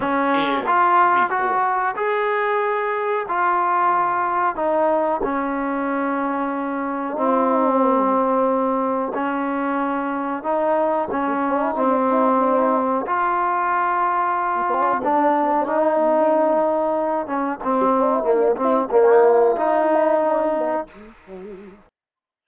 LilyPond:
\new Staff \with { instrumentName = "trombone" } { \time 4/4 \tempo 4 = 92 cis'4 f'4 fis'4 gis'4~ | gis'4 f'2 dis'4 | cis'2. c'4~ | c'2 cis'2 |
dis'4 cis'4 c'2 | f'2. d'4 | dis'2~ dis'8 cis'8 c'4 | ais8 c'8 ais4 dis'2 | }